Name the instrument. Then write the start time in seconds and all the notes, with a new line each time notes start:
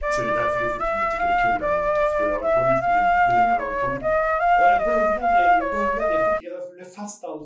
flute
0.01 D5
0.79 E5
1.19 F5
1.60 D5
2.41 E5
2.81 F5
3.59 C#5
4.01 D#5
4.39 F5
4.78 D#5
5.21 F5
5.60 C#5
5.99 D#5